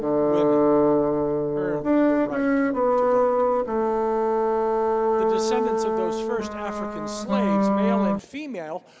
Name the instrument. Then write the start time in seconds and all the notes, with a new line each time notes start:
bassoon
0.00 D3
1.83 D4
2.30 C#4
2.73 B3
3.66 A3
6.37 G#3
7.27 G3